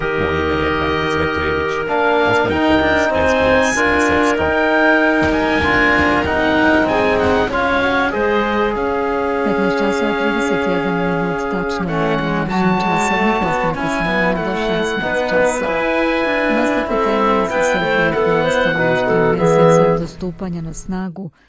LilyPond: <<
  \new Staff \with { instrumentName = "oboe" } { \time 4/4 \tempo 4 = 96 dis''2. f''4 | g''4 gis''2 g''4~ | g''8 gis''4. fis''4 gis''8 fis''8 | f''4 dis''4 f''2~ |
f''2. fis''4 | a''2 gis''4 fis''4~ | fis''4 gis''2 e''4 | g''4 fis''2 e''4 | }
  \new Staff \with { instrumentName = "clarinet" } { \time 4/4 ais'1~ | ais'4 c''4 ais'2~ | ais'2. gis'4 | cis''4 c''4 cis''2~ |
cis''1~ | cis''1 | b'2. a'4 | b'8 c''8 a'8 c''8 b'8 a'8 gis'4 | }
  \new Staff \with { instrumentName = "trombone" } { \time 4/4 g'2. d'4 | dis'2 f'4 dis'4~ | dis'4 f'4 dis'2 | f'8 fis'8 gis'2.~ |
gis'2. cis'4 | fis'2 e'2 | dis'4 e'2.~ | e'2 dis'4 b4 | }
  \new Staff \with { instrumentName = "cello" } { \time 4/4 dis2. ais4 | dis'8 d'8 c'4 d'4 dis'4~ | dis'4 d'4 dis'4 c'4 | cis'4 gis4 cis'2~ |
cis'2. a8 gis8 | fis8 gis8 a8 b8 cis'8 b8 a4 | b4 e'4 d'4 c'4 | b8 a8 b4 b,4 e4 | }
>>